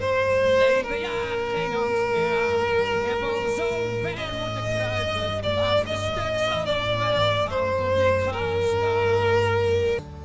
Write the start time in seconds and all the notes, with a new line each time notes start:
0.00 C5
0.83 A#4
4.17 D#5
5.42 D5
5.86 D#5
6.65 D5
7.50 C5
8.32 A#4